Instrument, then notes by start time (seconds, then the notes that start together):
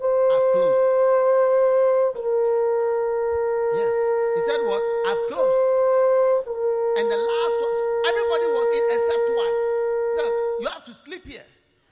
horn
0.00 C5
2.15 A#4
5.36 C5
6.46 A#4